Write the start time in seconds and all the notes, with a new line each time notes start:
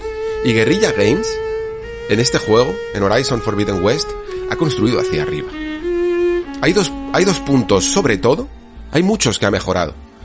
0.00 A4
1.83 A#4
3.06 G#4
4.27 F#4
5.51 D#4
5.82 F4
6.44 C#4